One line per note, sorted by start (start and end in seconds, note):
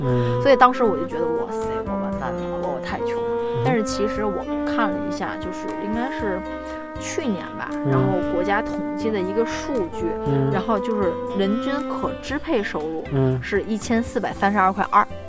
0.00 0.71 B3
0.71 1.09 C4
1.09 1.46 A#3
1.46 1.83 A3
1.84 2.21 G3
2.21 2.96 F3
2.97 3.72 A#3
3.75 4.45 C4
4.45 5.20 D4
5.22 7.65 D#4
7.66 9.14 D4
9.14 9.89 D#4
9.90 10.65 A3
10.66 11.41 B3
11.41 12.16 C4